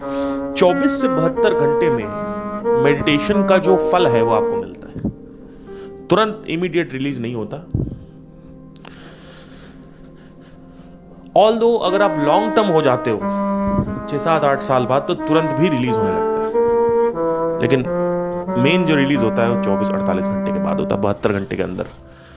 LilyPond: \new Staff \with { instrumentName = "bassoon" } { \time 4/4 \tempo 4 = 91 cis4 cis'8 c'8 ais4 gis4 | ais8 gis8 g8 dis8 ais4 dis4~ | dis1~ | dis1~ |
dis2 dis'2 | g4 gis2 dis'4 | a4 ais4 e4 f4 | fis4 g2. | }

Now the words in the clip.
24 से बहत्तर घंटे में मेडिटेशन का जो फल है वो आपको मिलता है। तुरंत इमीडिएट रिलीज़ नहीं होता। ऑल दो अगर आप लॉन्ग टर्म हो जाते हो, छह सात आठ साल बाद तो तुरंत भी रिलीज़ होने लगता है। लेकिन मेन जो रिलीज़ होता है वो चौबीस अड़तालीस घंटे के बाद होता है, बहत्तर घंटे के अंदर